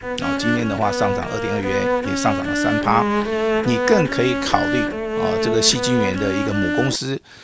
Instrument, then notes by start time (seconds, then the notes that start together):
cello
0.02 B3
0.21 C#4
0.40 D4
0.62 C#4
0.81 B3
1.23 A#3
1.63 B3
2.04 C#4
2.45 D4
2.84 G#3
3.25 A3
3.64 B3
4.07 C#4
4.51 D4
4.91 A3
5.73 B3
6.14 C#4
6.50 D4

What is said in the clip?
哦，今天的话上涨二点二元，也上涨了三趴。你更可以考虑哦，这个细晶元的一个母公司，